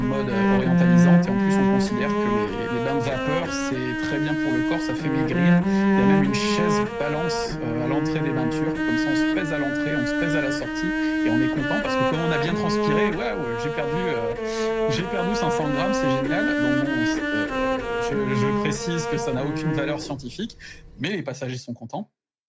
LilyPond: \new Staff \with { instrumentName = "cello" } { \time 4/4 \tempo 4 = 96 gis8 g8 f4 g4 gis4 | ais4 c'8 cis'8 dis'2 | dis8 f8 g4 gis4 ais4 | dis2 dis'4 d'4~ |
d'4 dis'4. d'8 c'8 ais8 | gis4 ais2 a4 | ais4 c'4 d'4 dis'8 d'8 | c'8 ais8 gis4 ais4 dis4 | }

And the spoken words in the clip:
mode euh, orientalisante et en plus on considère que les, les bains de vapeur c'est très bien pour le corps, ça fait maigrir. Il y a même une chaise balance euh, à l'entrée des bains turcs, comme ça on se pèse à l'entrée, on se pèse à la sortie et on est content parce que comme on a bien transpiré, waouh, j'ai perdu, j'ai perdu 500 grammes, c'est génial. Donc bon, je, je précise que ça n'a aucune valeur scientifique, mais les passagers sont contents.